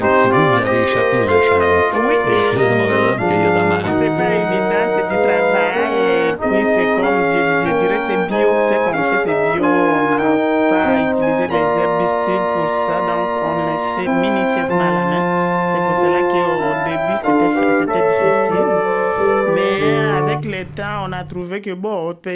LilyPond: <<
  \new Staff \with { instrumentName = "trumpet" } { \time 4/4 \tempo 4 = 94 c''8 d''8 dis''4 f''8 dis''8 d''4 | dis''4 f''4 fis''2 | f''4 fis''4 dis''4 f''4 | g''4 gis''4 f''8 e''8 gis''4 |
g''4. gis''8 ais''2~ | ais''2 g''4 a''4~ | a''2~ a''8 g''8 f''4 | e''4 d''2. | }
  \new Staff \with { instrumentName = "horn" } { \time 4/4 g'4 c''2 ais'4~ | ais'4 gis'4 fis'8 gis'8 ais'4 | b'4 ais'4 gis'2 | ais'4 c''4 gis'4 ais'4~ |
ais'4 c''4 d''2~ | d''2 c''2~ | c''2 f''8 e''8 a'8 b'8 | cis''4 d''8 c''8 b'4 a'4 | }
  \new Staff \with { instrumentName = "trombone" } { \time 4/4 dis'8 f'8 g'4 f'2 | ais8 c'8 d'4 dis'2~ | dis'4 cis'4 dis'4 cis'4~ | cis'4 dis'4 cis'8 dis'8 f'4 |
dis'2 f'2~ | f'2 e'4 f'4~ | f'2 e'4 f'8 g'8 | a'2~ a'8 g'4 fis'8 | }
  \new Staff \with { instrumentName = "tuba" } { \time 4/4 c'4. ais8 a4 ais8 gis8 | g4 f4 dis8 f8 fis4 | gis4 ais4 c'4 cis'4 | ais4 gis4 cis'4 d'4 |
dis'4 c'4 ais2~ | ais2 c'4 f4~ | f4 f'4 cis'4 d'4 | a8 g8 fis4 g4 d4 | }
>>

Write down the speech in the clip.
un petit bout, vous avez échappé le champ, là. Oui. Il y a plus de mauvaises herbes qu'il y a d'amarante. C'est pas évident, c'est du travail. Et puis, c'est comme, je, je dirais, c'est bio. Ce qu'on fait, c'est bio. On n'a pas utilisé les herbicides pour ça. Donc, on les fait minutieusement à la main. C'est pour cela qu'au début, c'était, c'était difficile. Mais avec le temps, on a trouvé que, bon,